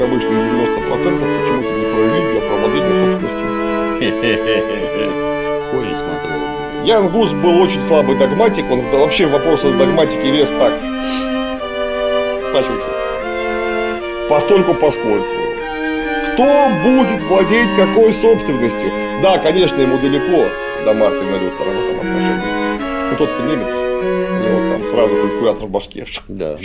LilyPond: <<
  \new Staff \with { instrumentName = "violin" } { \time 4/4 \tempo 4 = 75 a'4. b'8 cis''4 d''4 | e''4 cis''4 d''4 fis''4~ | fis''4 g''2.~ | g''2~ g''8 d''4 dis''8~ |
dis''8 f''4 d''4 ais''4 g''8~ | g''8 gis''8. g''16 ais''4 gis''4.~ | gis''2~ gis''8 ais''4 fis''8~ | fis''8 e''8 dis''4 cis''4 b'4 | }
  \new Staff \with { instrumentName = "violin" } { \time 4/4 e'4 fis'8 gis'8 a'2 | b'4 a'2.~ | a'4 b'2 c''8 d''8~ | d''8 c''8 d''8 dis''4 d''4 c''8~ |
c''4. ais'2~ ais'8~ | ais'8 c''4 cis''4 c''4.~ | c''8 cis''2. ais'8 | b'8 cis''4 b'4 ais'8 gis'4 | }
  \new Staff \with { instrumentName = "viola" } { \time 4/4 cis'4 d'4 e'4 fis'4 | e'2 d'2~ | d'2.~ d'8 g'8 | f'8 dis'8 d'8 c'4 g'4.~ |
g'8 f'2. dis'8~ | dis'1~ | dis'8 f'8 fis'8 gis'4. fis'8 e'8 | dis'8 cis'8 dis'16 e'16 fis'4 e'8 dis'4 | }
  \new Staff \with { instrumentName = "cello" } { \time 4/4 a4 d4 a4 gis8 fis8 | gis4 a4 d2~ | d4 g2 a8 b8 | g8 a4 c'4 b4 c'8 |
ais8 a4 ais2 dis'8 | d'8 c'8 ais8 gis8 g8 gis4.~ | gis8 cis'8 dis'8 f'8 cis'4 ais8 fis8 | gis8 ais8 b4 fis4 gis4 | }
>>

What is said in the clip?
обычно, на 90% почему-то не про религию, а про владение собственностью. В корень смотрел, бля. Ян Гус был очень слабый догматик, он вообще в вопросы догматики лез так, по чуть-чуть. Постольку поскольку. Кто кто будет владеть какой собственностью. Да, конечно, ему далеко до Мартина Лютера в этом отношении. Но тот-то немец, у него там сразу калькулятор в башке. Да,